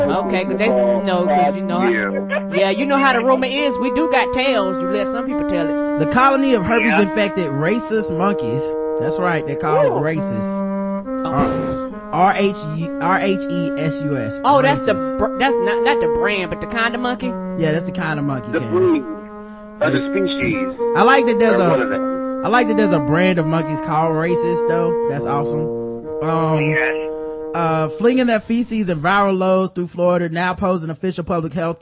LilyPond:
\new Staff \with { instrumentName = "bassoon" } { \time 4/4 \tempo 4 = 68 g1 | b4 c'4 d'4 dis'4~ | dis'4 dis2~ dis8 g8~ | g8 c'4 gis4 cis'4.~ |
cis'8 c'4 ais4 gis4 fis8~ | fis8 gis2 cis'8. c'16 ais8~ | ais8 c'4 d'4 dis'4 ais8~ | ais8 ais,4 dis2~ dis8 | }